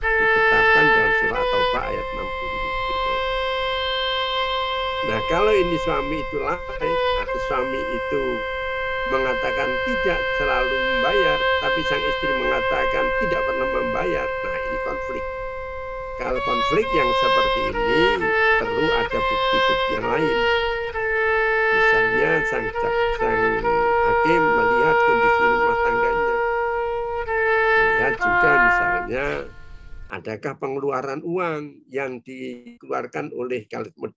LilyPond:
\new Staff \with { instrumentName = "oboe" } { \time 4/4 \tempo 4 = 66 a'4. b'8 c''2~ | c''2.~ c''8 b'8 | c''1~ | c''1~ |
c''2 cis''8 c''4 ais'8 | a'8 ais'8 c''4 ais'4 a'4~ | a'4 ais'8 a'8 ais'2~ | ais'2 a'4 f'4 | }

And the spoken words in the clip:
ditetapkan dalam surah At-Taubah ayat 60 gitu. Nah, kalau ini suami itu lalai atau suami itu mengatakan tidak selalu membayar, tapi sang istri mengatakan tidak pernah membayar. Nah, ini konflik. Kalau konflik yang seperti ini perlu ada bukti-bukti yang lain. Misalnya sang sang hakim melihat kondisi rumah tangganya. Melihat juga misalnya adakah pengeluaran uang yang dikeluarkan oleh kalau